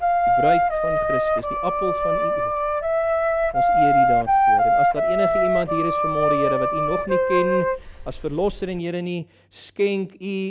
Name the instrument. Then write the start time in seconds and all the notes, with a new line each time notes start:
flute
0.00 F5
0.69 D#5
1.41 D5
2.81 E5
3.53 F5
4.26 G5
4.58 F5
4.94 E5
5.66 D5
7.08 C5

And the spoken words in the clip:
die bruid van Christus, die appel van U oog. Ons eer U daarvoor. En as daar enige iemand hier is vanmôre, Here, wat U nog nie ken as verlosser en Here nie, skenk U